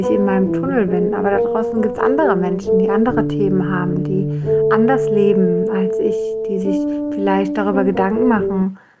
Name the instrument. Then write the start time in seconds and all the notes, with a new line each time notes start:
tuba
0.01 B3
0.44 E3
0.65 F#3
0.86 G#3
1.33 A#3
1.76 B3
1.97 A3
2.19 G3
2.65 A3
3.09 D3
4.44 A3
6.64 D4
7.71 C4
7.94 A#3
8.13 A3
8.38 G3